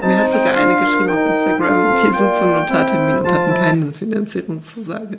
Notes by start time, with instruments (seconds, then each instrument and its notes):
0.00 tuba C4, trombone D#4, horn C5, trumpet A5
0.31 trumpet G5
0.53 tuba D4, trombone F4, trumpet F5
0.83 horn A#4
1.07 tuba D#4, trombone D#4, trumpet G5
1.59 tuba D4, trombone F4, horn A4, trumpet F5
1.90 tuba C4
2.13 tuba A#3, horn D5, trumpet G5
2.68 tuba C4, trombone E4, horn C5
3.23 tuba F3, trombone F4, trumpet A5
3.49 trombone E4